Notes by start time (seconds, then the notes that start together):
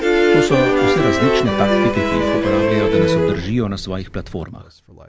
0.00 D4 F4 A4 F5
0.48 B3 D4 G4 G5
0.76 F5
0.95 C4 E4 E5
1.19 F#4 A4
1.45 G3 G4 B4 D5
1.68 F4
1.94 G#3 E4 E5
2.19 D5
2.41 A3 C5
2.67 A4
2.89 E3 B4
3.15 G#4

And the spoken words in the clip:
To so vse različne taktike, ki jih uporabljajo, da nas obdržijo na svojih platformah.